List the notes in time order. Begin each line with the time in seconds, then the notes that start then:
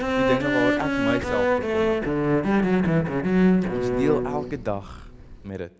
0.00 C4
0.40 D4
0.80 C#4
1.23 B3
1.61 A3
2.05 D3
2.44 G3
2.63 F#3
2.86 E3
3.08 C#3
3.23 F#3
3.68 B2